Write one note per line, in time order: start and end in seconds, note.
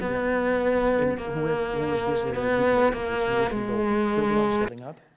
0.00 1.17 B3
1.17 2.34 A#3
2.34 2.93 B3
2.93 3.50 A#3
3.50 4.68 G#3